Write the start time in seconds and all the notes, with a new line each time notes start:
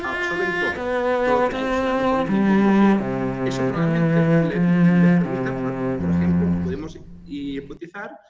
0.00 F4
0.76 B3
1.51 C4
2.27 G3
2.99 C3
3.75 E3
4.53 F3
5.24 C3
5.99 F2